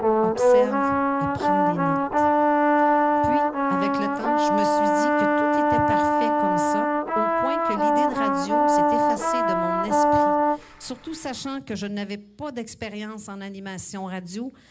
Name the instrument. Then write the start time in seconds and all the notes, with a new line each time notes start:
trombone
0.00 A3
0.36 B3
0.69 C#4
1.41 D4
1.75 C#4
2.12 D4
3.52 C#4
4.24 D4
7.07 E4
7.76 D4
8.13 C#4
8.48 D4
9.20 E4
9.88 D4